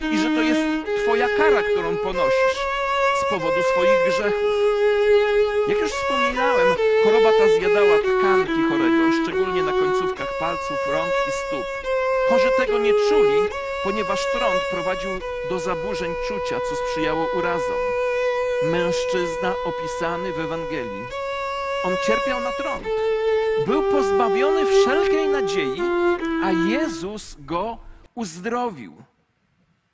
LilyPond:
\new Staff \with { instrumentName = "violin" } { \time 4/4 \tempo 4 = 71 dis'4 gis'4. c''8 cis''4 | c''4 gis'2 cis''8 b'8 | a'4 gis'8 fis'8 e'4 fis'4 | cis''2 c''4 gis'4 |
cis''2 b'2~ | b'1~ | b'4 cis''2 a'4 | g'2~ g'8 f'8 e'4 | }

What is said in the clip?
i że to jest Twoja kara, którą ponosisz z powodu swoich grzechów. Jak już wspominałem, choroba ta zjadała tkanki chorego, szczególnie na końcówkach palców, rąk i stóp. Chorzy tego nie czuli, ponieważ trąd prowadził do zaburzeń czucia, co sprzyjało urazom. Mężczyzna opisany w Ewangelii, on cierpiał na trąd. Był pozbawiony wszelkiej nadziei, a Jezus go uzdrowił.